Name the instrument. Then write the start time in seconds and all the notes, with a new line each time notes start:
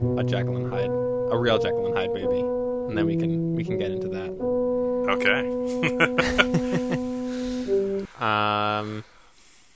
tuba
0.00 B2
0.72 B3
1.48 A#3
2.22 B3
2.93 E3
3.65 F#3
4.39 B3
7.66 G3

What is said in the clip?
a Jekyll and Hyde, a real Jekyll and Hyde movie, and then we can we can get into that. okay. Um,